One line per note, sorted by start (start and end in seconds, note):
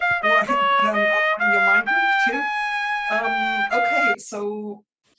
0.00 0.22 F5
0.22 0.45 D#5
0.47 0.92 C#5
0.92 1.38 D#5
1.39 1.85 F5
1.85 2.32 G5
2.32 3.23 G#5
3.23 3.69 G5
3.70 4.15 F5